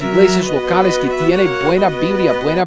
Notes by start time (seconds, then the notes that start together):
0.00 F#3 F#4 A#4 E5
0.40 B4 D#5
0.46 B3
1.10 E5
1.30 A#3 C#5 F#5
1.75 B3 B4 D#5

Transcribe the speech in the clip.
iglesias locales que tienen buena Biblia, buena